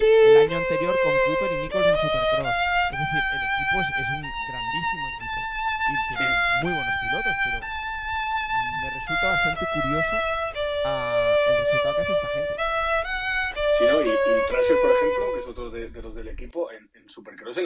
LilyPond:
\new Staff \with { instrumentName = "violin" } { \time 4/4 \tempo 4 = 124 a'4 c''2~ c''8 d''8 | dis''4 f''4 g''2~ | g''8. ais''2 a''4~ a''16~ | a''8. f''4 g''2 a''16~ |
a''2~ a''8. f''4 e''16~ | e''4.~ e''16 d''2~ d''16~ | d''2 e''4 fis''4 | d''4 cis''4 b'2 | }